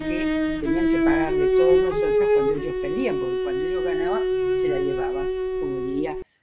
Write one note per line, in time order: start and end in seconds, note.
0.00 0.62 D#4
0.64 1.27 E4
1.27 1.90 F#4
1.90 2.54 G#4
2.56 6.22 F#4